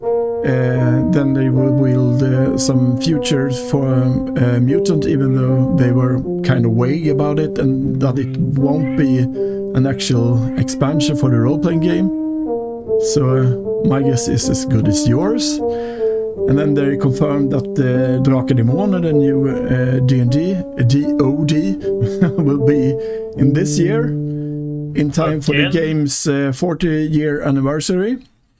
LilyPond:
\new Staff \with { instrumentName = "tuba" } { \time 4/4 \tempo 4 = 77 ais4 dis'4 d'4 c'4 | b4 c'4 g4 c'4 | f4 g4 c4 c'4 | g4 c'4 d'4 dis'4 |
ais8 a8 g8 a8 ais8 c'8 d'4 | ais8 a8 g2 c'4 | b8 a8 b4 cis'4 d'4 | g4 a4 d2 | }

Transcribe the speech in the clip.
uh, then they will build uh, some futures for um, uh, Mutant, even though they were kind of vague about it, and that it won't be an actual expansion for the role-playing game. So uh, my guess is as good as yours. And then they confirmed that the Drakar Demoner, the new uh, D&D, uh, DOD, will be in this year, in time for the game's uh, 40 year anniversary.